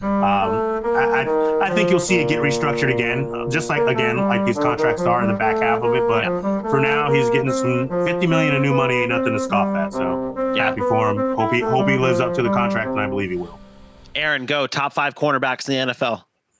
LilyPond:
\new Staff \with { instrumentName = "bassoon" } { \time 4/4 \tempo 4 = 145 g4 a4 ais4 dis4 | f4 ais,2.~ | ais,4 ais8 a8 g4 d8 dis8 | f8 g8 a4 ais4 f8 g8 |
a4 ais4 c'4 f4 | c'4 b4 c'4 g4 | c4 c'4 b4 c'8 e'8 | a8 g8 f4 g4 c4 | }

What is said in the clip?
Um, I, I, think you'll see it get restructured again, just like again like these contracts are in the back half of it. But yeah. for now, he's getting some 50 million in new money. Ain't nothing to scoff at. So Yeah. happy for him. Hope he hope he lives up to the contract, and I believe he will. Aaron, go top five cornerbacks in the NFL.